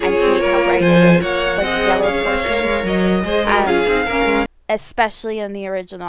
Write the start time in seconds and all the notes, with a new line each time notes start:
0.00 C#4 F4 G#4 C#5
0.20 C4
0.40 A#3 A#4
0.79 F3 C5 G#5
1.21 A#3 C#5 F#5
1.61 C4 G#4 D#5
2.01 C#4 C#5 F5
2.24 C4
2.43 A#3 A#4
2.63 G#3
2.83 F#3 D#5
3.23 G#3 G#4 C5
3.45 F#4 A#4
3.65 C#4 F4 G#4 F5
3.87 C4 D#4
4.05 A#3 C#4 A#4
4.25 G#3